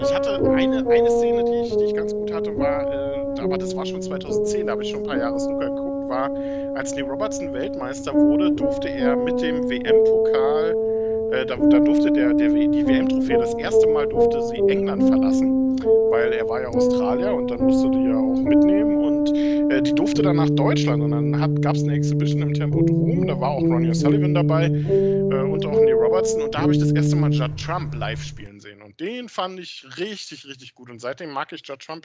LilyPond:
\new Staff \with { instrumentName = "tuba" } { \time 4/4 \tempo 4 = 70 cis'8 c'8 ais4 gis4 cis'4 | fis4 gis4 cis'2~ | cis'4. d'8 cis'8 b4 a8~ | a4. d'4. c'8 ais8 |
a8 ais8 g8 c'4 a4 b8~ | b8 c'4 d'2 d8~ | d2~ d8 e8 fis8 e8 | d4 g4 a4 d4 | }